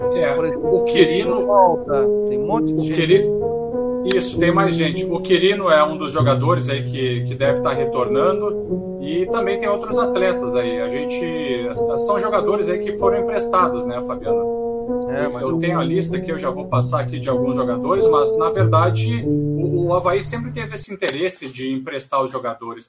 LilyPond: \new Staff \with { instrumentName = "tuba" } { \time 4/4 \tempo 4 = 97 b4 ais4 b4 gis4 | dis4 gis8 ais8 b4 e4 | fis2 b,2 | b8 ais8 gis4 fis4 ais4 |
b2. ais4 | gis4 ais4 b4 ais4 | b4 e4 fis4 b,4 | b4 a4 a,4 d4 | }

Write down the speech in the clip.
É, Por exemplo, o Quirino. Volta, tem um monte de o gente. Quiri... Isso, tem mais gente. O Quirino é um dos jogadores aí que, que deve estar retornando. E também tem outros atletas aí. A gente. São jogadores aí que foram emprestados, né, Fabiano? É, eu, eu tenho a lista aqui, eu já vou passar aqui de alguns jogadores, mas na verdade o, o Havaí sempre teve esse interesse de emprestar os jogadores.